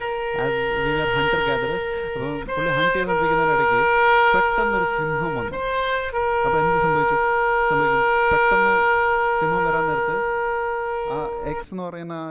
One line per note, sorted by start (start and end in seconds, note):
0.00 2.45 A#4
2.47 3.07 C5
3.07 5.51 A#4
5.51 6.12 C5
6.12 11.63 A#4